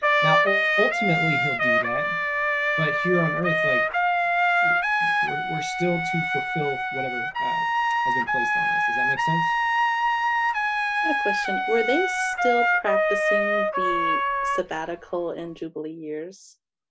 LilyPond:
\new Staff \with { instrumentName = "trumpet" } { \time 4/4 \tempo 4 = 131 d''4 dis''4 f''4. dis''8 | d''2.~ d''8 dis''8~ | dis''8 f''2 gis''4 fis''8~ | fis''1 |
ais''2 gis''2 | ais''2. gis''4~ | gis''4 fis''2 f''4 | dis''2 cis''2 | }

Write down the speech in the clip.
now ultimately he'll do that but here on earth like we're, we're still to fulfill whatever uh, has been placed on us. Does that make sense? I have a question. Were they still practicing the sabbatical and jubilee years,